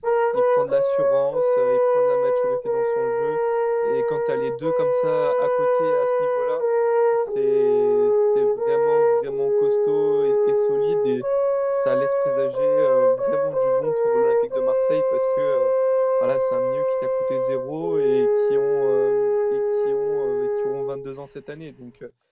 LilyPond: \new Staff \with { instrumentName = "horn" } { \time 4/4 \tempo 4 = 91 ais'8 b'8 cis''4 b'2 | ais'2. b'4~ | b'2 ais'4 gis'4~ | gis'4 ais'4 gis'2~ |
gis'4 cis''2 c''4 | cis''8 c''8 ais'4 c''2~ | c''2. gis'4~ | gis'1 | }